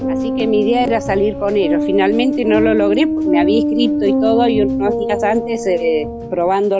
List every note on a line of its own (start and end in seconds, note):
0.00 0.81 C4
0.82 1.60 C#4
1.60 2.41 D4
2.44 3.24 D#4
3.24 4.04 D4
4.04 4.84 C4
4.84 6.46 A#3